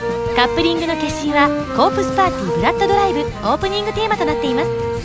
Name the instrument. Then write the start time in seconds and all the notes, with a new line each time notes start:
bassoon
0.00 A#3
0.84 D#4
1.26 D4
1.66 C4
2.45 A#3
3.33 G#3
4.16 A#3